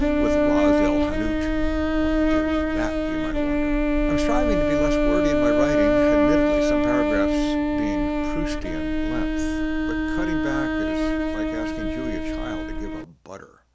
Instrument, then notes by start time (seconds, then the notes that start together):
viola
0.00 D4
1.11 D#4
3.33 D4
8.63 D#4